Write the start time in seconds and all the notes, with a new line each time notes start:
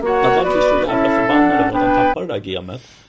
0.00 A#3 F#4 C#5
0.06 F#5
0.42 B3 B4 D5
0.86 C#4 E4 A4 E5
1.27 D4 F#5
1.49 C#4
1.69 B3 D4 B4 G5